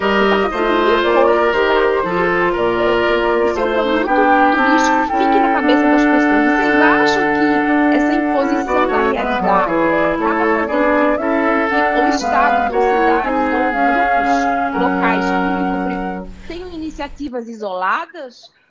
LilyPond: <<
  \new Staff \with { instrumentName = "flute" } { \time 4/4 \tempo 4 = 118 dis''2 d''4 c''4~ | c''4 d''2 c''4 | g''4 a''4 g''4 fis''4~ | fis''1~ |
fis''2 e''8 d''8 cis''8 d''8 | cis''4 d''4 e''4 fis''4 | f''4 fis''4 gis''8 fis''8 f''4~ | f''4 fis''2. | }
  \new Staff \with { instrumentName = "oboe" } { \time 4/4 ais'4 c''4. ais'4. | a'4 ais'2 c''4 | g'2 a'2~ | a'1~ |
a'4 d''8 cis''8 b'8 a'8 gis'4 | a'4 gis'4 a'2 | b'4 cis''4 gis'2~ | gis'4 ais'2. | }
  \new Staff \with { instrumentName = "clarinet" } { \time 4/4 g'4 f'2 g'4 | f'2.~ f'8 dis'8 | d'4 dis'4 e'4 d'4~ | d'1~ |
d'8 e'8 fis'4 b4 e'4~ | e'4 d'4 e'4 d'8 cis'8 | b4 fis'8 e'8 dis'4 cis'4~ | cis'1 | }
  \new Staff \with { instrumentName = "bassoon" } { \time 4/4 g4 a4 ais4 dis4 | f4 ais,4 ais4 a4 | b4 c'4 cis'4 d'4~ | d'4 d2 d'4~ |
d'8 cis'8 b8 a8 gis8 fis8 e4 | a4 b4 cis'4 d'4 | gis4 ais4 c'4 cis'4 | cis4 fis2. | }
>>